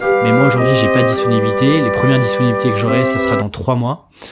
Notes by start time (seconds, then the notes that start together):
0.00 G3 G4 B4 F5
0.57 C4 C5 D#5
1.15 G3 B4 D5
2.86 C4 C5 E5
3.15 B4